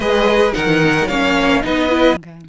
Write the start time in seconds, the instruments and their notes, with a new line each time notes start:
0.00 cello G#3, viola G#4, violin B4 D#5
0.52 cello D#3, viola D#4, violin A#4 F#5
1.07 cello A#3, viola C#4, violin C#5 F5
1.62 cello B3, viola D#4, violin B4 D#5
1.89 viola E4